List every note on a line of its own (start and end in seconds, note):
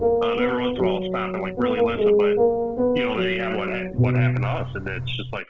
0.00 0.37 A#3
0.37 0.77 B3
0.78 1.57 F#3
1.57 1.76 B3
1.76 1.96 A#3
1.97 2.36 G#3
2.36 2.76 A#3
2.77 3.15 B3
3.15 3.95 F#3
3.97 4.37 B2